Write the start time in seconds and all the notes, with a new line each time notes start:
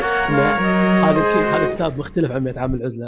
0.00 A#3 A#4 C#5 F#5
0.28 G#3 F5
0.58 F#3 D#5
1.14 G#3 G#4 C5
1.43 F#4